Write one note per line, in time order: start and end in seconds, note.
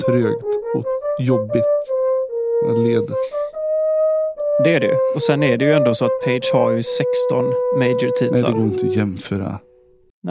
0.00 0.21 C5
0.21 0.41 A#4
0.42 0.62 G#4
0.62 0.83 A#4
0.83 1.01 C5
1.01 1.22 D5
1.27 1.47 C5
1.49 1.87 D5
1.87 2.29 C5
2.29 3.09 A#4
3.09 3.30 C5
3.31 3.52 D5
3.53 4.36 D#5
4.37 4.78 D5
4.78 5.18 C5
5.18 5.37 A#4
5.37 5.58 C5
5.59 5.99 D5
5.99 6.19 C5
6.19 6.40 B4
6.41 6.82 C5
6.84 8.49 B4
8.50 8.61 A4
8.61 8.68 G4
8.68 9.09 F#4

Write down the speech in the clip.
trögt och jobbigt. Led. det är det ju. Och sen är det ju ändå så att Page har ju 16 Nej, major-titlar. det går inte att jämföra.